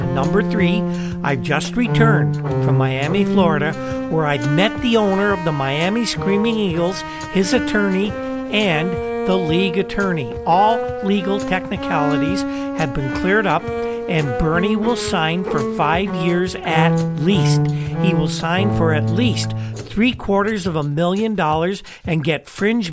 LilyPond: \new Staff \with { instrumentName = "double bass" } { \time 4/4 \tempo 4 = 97 f2. d4 | c4 g4 c'4 d'4 | dis'2 dis4 dis'4 | d'4 c'4 ais2~ |
ais4 b4 c'4 cis'4~ | cis'4 d'4 ais4 b8 a8 | gis4 a8 gis8 fis4 e4 | d4 e4 a,2 | }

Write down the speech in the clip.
And number three, I've just returned from Miami, Florida, where I've met the owner of the Miami Screaming Eagles, his attorney, and the league attorney. All legal technicalities have been cleared up, and Bernie will sign for five years at least. He will sign for at least three quarters of a million dollars and get fringe